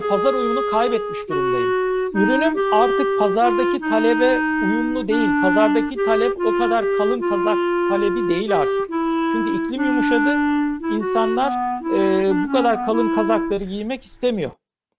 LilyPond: \new Staff \with { instrumentName = "clarinet" } { \time 4/4 \tempo 4 = 142 gis'2. fis'4~ | fis'4 dis'4 g'2 | f'4 dis'2. | d'2 g'4 f'4 |
g'4 f'2. | g'4 e'2 d'4~ | d'4. e'8 fis'4 b4 | e'4 d'8 cis'8 b8 e'4. | }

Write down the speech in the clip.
pazar uyumunu kaybetmiş durumdayım. Ürünüm artık pazardaki talebe uyumlu değil. Pazardaki talep o kadar kalın kazak talebi değil artık. Çünkü iklim yumuşadı. İnsanlar e, bu kadar kalın kazakları giymek istemiyor.